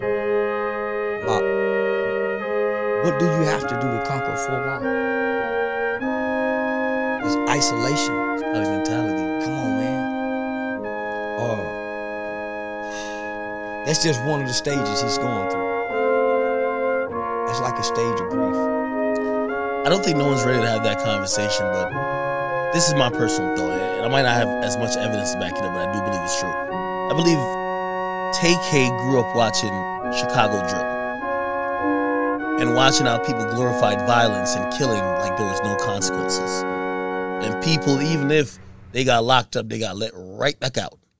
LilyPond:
<<
  \new Staff \with { instrumentName = "trumpet" } { \time 4/4 \tempo 4 = 50 dis''2. f''4 | g''4 gis''4 f''4 g''4~ | g''4 gis''2.~ | gis''16 f''2 cis''4 dis''8.~ |
dis''16 f''4. fis''8 gis''4 fis''8.~ | fis''16 gis''2 ais''4.~ ais''16~ | ais''4 gis''2 fis''4 | gis''2 fis''2 | }
  \new Staff \with { instrumentName = "horn" } { \time 4/4 c''4 cis''4 c''4 cis''4~ | cis''4 c''4 ais'2 | c''1~ | c''16 gis'8 ais'8 c''4 ais'4. gis'16~ |
gis'4~ gis'16 cis''8 c''8 cis''8 c''8 ais'8.~ | ais'16 dis''4 cis''2~ cis''8.~ | cis''4 dis''4 cis''8 b'8 ais'4 | dis''4 cis''8 b'8 ais'2 | }
  \new Staff \with { instrumentName = "trombone" } { \time 4/4 gis'4 ais'4 gis'2 | ais'4 dis'4 f'4 dis'4~ | dis'1~ | dis'16 cis'4 c'4 f'4 dis'8.~ |
dis'16 cis'8 c'8 cis'8 dis'8 f'4 fis'8.~ | fis'4~ fis'16 f'4 fis'4.~ fis'16~ | fis'2 f'4 fis'4~ | fis'4 f'4 cis'2 | }
  \new Staff \with { instrumentName = "tuba" } { \time 4/4 gis4 g4 gis4 cis'4 | c'8 ais8 c'4 d'4 dis'4 | c'4 gis2.~ | gis16 cis'4 a4 ais4 c'8.~ |
c'16 cis'2 cis4 dis'8 cis'16~ | cis'16 b4 cis'4 fis4.~ fis16~ | fis4 b4 cis'8 d'8 dis'8 cis'8 | b4 cis'4 fis2 | }
>>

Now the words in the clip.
My, what do you have to do to conquer four walls? That's isolation. it's probably mentality, right? Come on, man. Uh, that's just one of the stages he's going through. That's like a stage of grief. I don't think no one's ready to have that conversation, but this is my personal thought, and I might not have as much evidence to back it up, but I do believe it's true. I believe Tay-K grew up watching Chicago drill and watching how people glorified violence and killing like there was no consequences. Yeah. And people, even if they got locked up, they got let right back out,